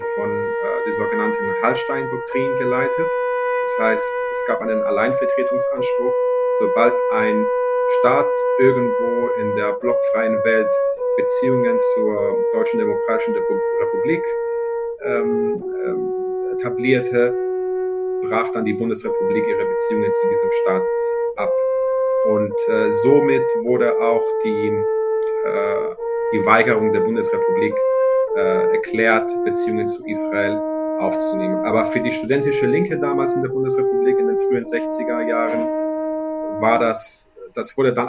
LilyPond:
\new Staff \with { instrumentName = "horn" } { \time 4/4 \tempo 4 = 52 ais'2 b'2 | cis''4 b'2.~ | b'8 cis''4 b'4 ais'4.~ | ais'4 gis'8 fis'2~ fis'8~ |
fis'8 ais'2 c''4 ais'8~ | ais'8 a'2 ais'8 a'8 ais'8 | c''8 a'8 f'4 dis'2 | gis'8 f'8 g'4 dis'2 | }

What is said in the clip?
von äh, der sogenannten Hallstein-Doktrin geleitet. Das heißt, es gab einen Alleinvertretungsanspruch. Sobald ein Staat irgendwo in der blockfreien Welt Beziehungen zur Deutschen Demokratischen Republik ähm, ähm, etablierte, brach dann die Bundesrepublik ihre Beziehungen zu diesem Staat ab. Und äh, somit wurde auch die, äh, die Weigerung der Bundesrepublik äh, erklärt, Beziehungen zu Israel aufzunehmen. Aber für die studentische Linke damals in der Bundesrepublik in den frühen 60er Jahren war das, das wurde dann